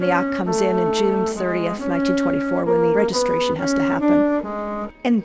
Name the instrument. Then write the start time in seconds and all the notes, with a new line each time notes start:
bassoon
0.00 C#4
0.46 A3
1.34 G#3
1.78 C#4
2.65 A#3
3.11 B3
3.57 C#4
3.99 D4
4.43 G#3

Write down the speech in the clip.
the act comes in, and June 30th, 1924, when the registration has to happen. And